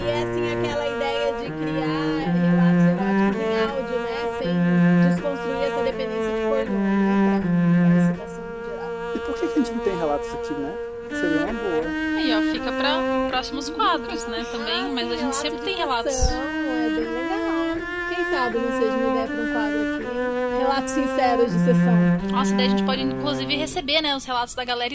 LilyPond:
\new Staff \with { instrumentName = "cello" } { \time 4/4 \tempo 4 = 81 ais,4 ais4 dis4 f4 | g8 a8 ais4 f4 ais4 | a4 g4 f4 ais4~ | ais2. d'8 ais8 |
dis'4 c'4 ais2~ | ais2 dis'4 e'4 | f'4 c'4 d'4 b4 | c'4 f4 g4 c4 | }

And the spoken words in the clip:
e é, assim, aquela ideia de criar relatos eróticos em áudio, né? Sem desconstruir essa dependência de pornô, né? Pra, pra excitação no geral. E por que, que a gente não tem relatos aqui, né? Seria uma boa. Aí, ó, fica pra próximos quadros, né, também. Ah, mas sim, a gente sempre de tem relatos. sessão, É bem legal. Quem sabe não seja uma ideia pra um quadro aqui, hein? Relatos sinceros de sessão. Nossa, daí a gente pode, inclusive, receber, né, os relatos da galera